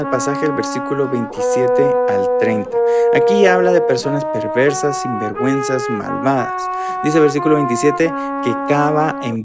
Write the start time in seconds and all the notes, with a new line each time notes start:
0.00 C#4
1.36 B3
2.69 A#3
4.02 D#4
4.66 F#4
5.35 G#4
6.02 C#4
6.36 F#4
7.36 F4
8.02 C#4